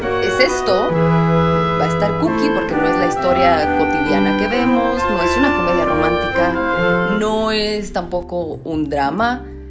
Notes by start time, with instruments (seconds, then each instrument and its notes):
0.00 double bass A#3, clarinet F#4, flute C#5, oboe F#5
0.46 double bass B3, flute B4, oboe D#5
0.90 double bass E3, clarinet G#4, oboe E5
2.24 double bass A3, clarinet E4, flute A4, oboe C5
2.68 double bass B3, clarinet D4, flute G4, oboe D5
3.15 double bass C4, clarinet C4, oboe E5
3.60 double bass B3, clarinet D4, oboe G5
4.05 double bass G3, flute B4
4.51 double bass C4, clarinet E4, flute C5
4.95 double bass F4, clarinet F4, oboe A5
5.19 double bass E4
5.40 double bass D4, flute D5
5.66 double bass C4
5.87 double bass A#3, oboe G5
6.29 double bass C4, clarinet E4, flute C5
6.54 oboe F5
6.76 double bass F3, clarinet A4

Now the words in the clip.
es esto, va a estar cookie porque no es la historia cotidiana que vemos, no es una comedia romántica, no es tampoco un drama.